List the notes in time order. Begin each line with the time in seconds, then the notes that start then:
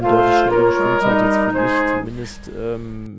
0.00 A3 F4 C5 F5
0.48 A#3 A#4 C#5
0.78 G#3
1.00 G3 D#4 D#5
1.53 G#3 G#4 C5